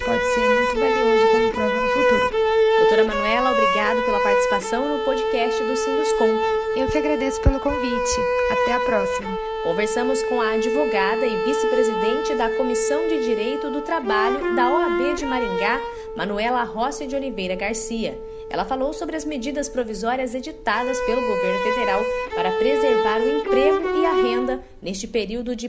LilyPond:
\new Staff \with { instrumentName = "violin" } { \time 4/4 \tempo 4 = 78 b'4 a'4 b'4 a'4 | cis''4 b'4 a'2~ | a'2 b'2 | a'1~ |
a'2~ a'16 g'8 f'4 ais'16~ | ais'8. a'2.~ a'16~ | a'2. b'4~ | b'4 a'4. g'8 fis'4 | }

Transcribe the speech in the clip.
pode ser muito valioso como prova no futuro. Doutora Manuela, obrigado pela participação no podcast do Sinduscom. Eu que agradeço pelo convite. Até a próxima. Conversamos com a advogada e vice-presidente da Comissão de Direito do Trabalho da OAB de Maringá, Manuela Rossi de Oliveira Garcia. Ela falou sobre as medidas provisórias editadas pelo governo federal para preservar o emprego e a renda neste período de